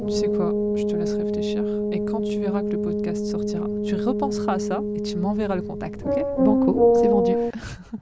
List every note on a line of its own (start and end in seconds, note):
0.00 6.00 G#3
6.04 6.36 C#4
6.36 6.74 C4
6.76 7.50 A#3